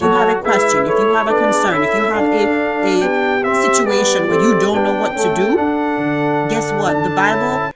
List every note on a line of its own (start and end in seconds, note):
0.00 0.42 F#3
0.00 0.45 F#4
0.00 0.41 A4
0.00 0.41 C#5
0.41 0.85 G#3
0.41 1.28 E4
0.41 1.06 B4
0.41 0.87 E5
0.86 1.29 A3
0.86 1.29 C#5
1.06 1.49 A4
1.28 1.68 B3
1.28 1.71 D4
1.28 1.71 D5
1.50 1.71 G#4
1.68 2.11 C#4
1.68 2.12 E4
1.68 3.01 A4
1.68 2.13 E5
2.12 3.40 D4
2.12 3.02 D4
2.12 2.99 F5
3.00 3.43 B3
3.00 5.15 G4
3.00 3.43 G5
3.43 3.84 C4
3.43 3.85 E5
3.84 4.27 G3
3.84 4.27 B3
3.84 4.70 D5
4.28 4.70 A3
4.28 4.72 C4
4.72 5.12 B3
4.72 5.15 D4
4.72 5.56 G5
5.12 5.54 A3
5.12 5.55 C#4
5.12 7.71 A4
5.54 7.26 D4
5.54 5.97 D4
5.54 6.85 F#5
5.97 6.82 D3
6.86 7.29 D4
6.86 7.71 A5
7.28 7.71 C#4
7.28 7.71 E4